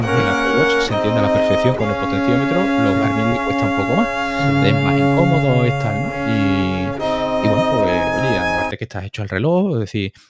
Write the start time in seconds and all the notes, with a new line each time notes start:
0.00 A#3 C#4 A#4 F#5
0.89 C4 D#4 G#4 D#5
1.78 C#4 F5
4.39 C#3
6.11 C#4
6.98 C4 D#4 D#5
7.87 G#5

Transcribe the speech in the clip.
el Apple Watch se entiende a la perfección con el potenciómetro, los Garmin le cuesta un poco más, es más incómodo, es tal, ¿no? Y, y bueno, pues, oye, ya aparte que estás hecho el reloj, es decir,